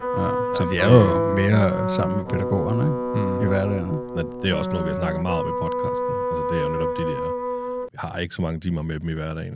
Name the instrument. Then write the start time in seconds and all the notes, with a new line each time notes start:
bassoon
0.00 B3
0.76 E3
1.50 F#3
2.23 B2
4.50 F#3
5.24 B3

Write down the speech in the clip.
Ja. Så Jamen, de er jo mere sammen med pædagogerne ikke? Mm. i hverdagen. ikke? Men Det er også noget, vi har snakket meget om i podcasten. Altså, det er jo netop de der... Vi har ikke så mange timer med dem i hverdagen.